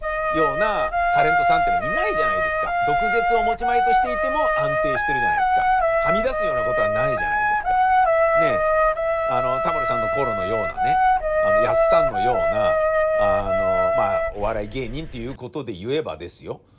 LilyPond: \new Staff \with { instrumentName = "flute" } { \time 4/4 \tempo 4 = 134 dis''2 f''2 | dis''2 f''2 | fis''4 dis''2 gis''4 | fis''4 e''4 dis''2 |
gis''4 fis''4 e''4 dis''4 | e''1 | fis''4 dis''4 e''4 fis''8 e''8 | dis''2 e''2 | }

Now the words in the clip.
ようなタレントさんってのはいないじゃないですか。毒舌を持ち前としていても安定してるじゃないですか。はみ出すようなことはないじゃないですか。ねえ、あの、タモリさんの頃のようなね、あの、やっさんのような、あの、まあ、お笑い芸人っていうことで言えばですよ。